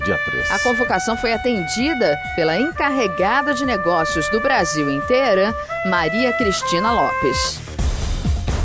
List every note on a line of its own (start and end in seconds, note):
0.00 0.90 D5
0.92 2.74 F#5
2.75 5.68 D5
5.68 6.59 E5
6.60 7.51 C5